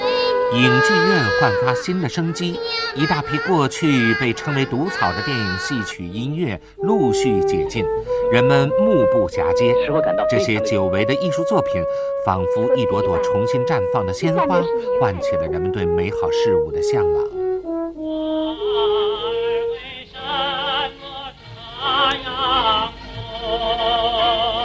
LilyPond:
\new Staff \with { instrumentName = "horn" } { \time 4/4 \tempo 4 = 97 b'4 a'4 b'4 a'4~ | a'1~ | a'2. g'4~ | g'8 a'8 b'4 c''4 b'4 |
dis''4 cis''2. | b'2. cis''8 ais'8 | b'8 cis''8 fis'8 gis'8 ais'4 gis'4 | fis'8 e'8 dis'4 gis'4 ais'4 | }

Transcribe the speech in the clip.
影剧院焕发新的生机，一大批过去被称为“毒草”的电影、戏曲、音乐陆续解禁，人们目不暇接。这些久违的艺术作品，仿佛一朵朵重新绽放的鲜花，唤起了人们对美好事物的向往。